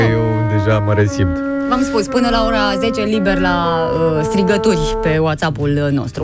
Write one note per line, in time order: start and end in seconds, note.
0.00 1.03 D#4
1.04 2.06 C#4
2.06 3.09 C4
3.11 3.61 C#4
3.61 4.12 B3
4.14 5.16 A3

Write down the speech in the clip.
că eu deja mă resimt. V-am spus, până la ora 10 liber la uh, strigături pe WhatsApp-ul nostru.